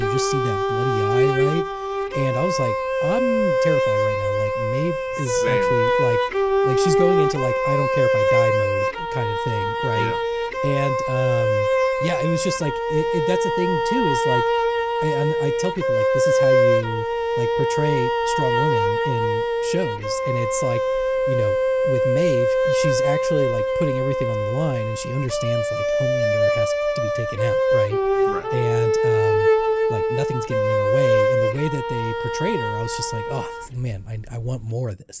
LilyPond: \new Staff \with { instrumentName = "violin" } { \time 4/4 \tempo 4 = 57 g'2 c''2~ | c''4 b'4 g'4 c''4~ | c''8 ais'4. c''2 | ais'2. c''4 |
ais'2. c''4~ | c''1 | d''2 c''8 g'8 a'4~ | a'4 c''4 ais'2 | }